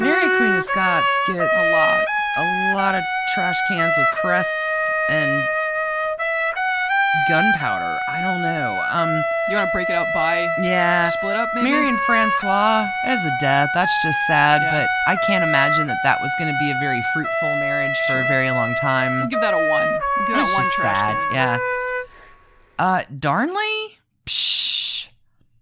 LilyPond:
\new Staff \with { instrumentName = "trumpet" } { \time 4/4 \tempo 4 = 87 fis'4 cis''4 dis''4 gis''4 | fis''4. e''8 dis''2~ | dis''4 e''8 fis''8 g''4 fis''4~ | fis''4 e''2.~ |
e''4 cis''4 fis''2 | gis''4 fis''4 e''4 fis''4~ | fis''4 e''2. | dis''4 cis''2 b'4 | }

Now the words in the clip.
Mary Queen of Scots gets a lot. a lot of trash cans with crests and gunpowder. I don't know. Um, You want to break it out by yeah. split up maybe? Mary and Francois as a death. That's just sad, Yeah. but I can't imagine that that was going to be a very fruitful marriage for Sure. a very long time. We'll give that a 1. We'll give That's that one trash sad. can. Yeah. Uh, Darnley, Psh.